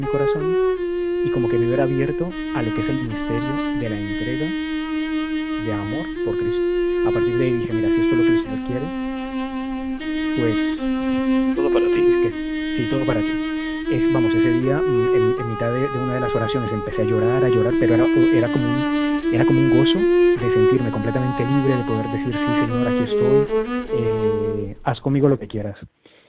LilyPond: \new Staff \with { instrumentName = "viola" } { \time 4/4 \tempo 4 = 78 gis'8 fis'8 f'2 dis'4 | d'4 dis'2. | f'2 e'4 c'4~ | c'4 dis'4 c'4 f'4 |
dis'2 e'4 fis'4 | gis'2 fis'4 e'4 | d'4 e'4 f'8 fis'8 cis'4~ | cis'4 d'8 b8 gis8 a16 b16 a4 | }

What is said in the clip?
mi corazón y como que me hubiera abierto a lo que es el misterio de la entrega de amor por Cristo. A partir de ahí dije, mira, si esto es lo que el Señor quiere, pues... Todo para ti. Es que, sí, todo para ti. Es, vamos, ese día, mm, en, mitad de, una de las oraciones, empecé a llorar, a llorar, pero era, era, como un, era como un gozo de sentirme completamente libre, de poder decir, sí, Señor, aquí estoy, eh, haz conmigo lo que quieras.